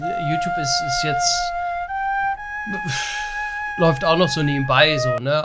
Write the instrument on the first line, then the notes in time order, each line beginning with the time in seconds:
flute
0.00 F5
1.87 G5
2.36 G#5
4.74 D#5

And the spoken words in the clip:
YouTube ist, ist jetzt, läuft auch noch so nebenbei, so, ne?